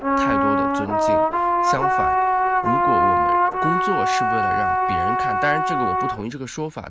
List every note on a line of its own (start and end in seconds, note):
0.00 0.88 C#4
0.89 1.32 D#4
1.32 1.76 F4
1.80 2.64 F#4
2.64 3.52 F4
3.52 6.17 F#4